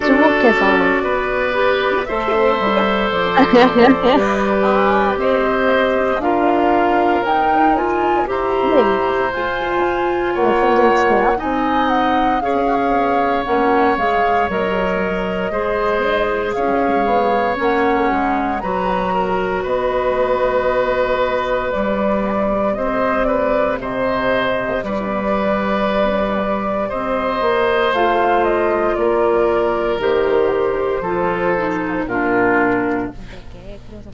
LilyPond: <<
  \new Staff \with { instrumentName = "flute" } { \time 4/4 \tempo 4 = 58 d''2 e''4 d''4~ | d''4 dis''4 f''4 g''8 gis''8 | ais''4 gis''4 fis''4 gis''8 fis''8 | f''4 fis''8 f''8 dis''2 |
f''4 fis''4 ais''4 dis''4~ | dis''4 d''4 dis''8 d''8 dis''4 | d''2 dis''4 f''8 dis''8 | d''4 c''2 ais'4 | }
  \new Staff \with { instrumentName = "oboe" } { \time 4/4 a'4 b'4 c''2 | b'4 c''4 ais'2 | c''2 cis''4 dis''4 | cis''2. c''4 |
cis''2 b'8 ais'8 b'4~ | b'2 c''8 b'8 c''4 | b'2 c''2 | ais'2 a'4 f'4 | }
  \new Staff \with { instrumentName = "clarinet" } { \time 4/4 fis'4. g'8 a'2 | g'2 f'4 dis'8 f'8 | g'4 f'2 dis'4 | gis'4 cis'8 gis'8 ais'4 gis'4~ |
gis'4 cis'4 fis'2~ | fis'4 g'2.~ | g'2. f'4~ | f'4 g'4 f'8 dis'8 d'4 | }
  \new Staff \with { instrumentName = "bassoon" } { \time 4/4 d'8 cis'8 b4 a8 g8 f4 | g4 c'4 d'4 dis'4 | e'4 f'4 ais4 c'4 | cis'4 ais8 gis8 fis4 gis4 |
cis'8 b8 ais8 gis8 fis4 b4~ | b4 g4 c'4 c4 | g2 c'8 ais8 a4 | ais4 dis4 f4 ais,4 | }
>>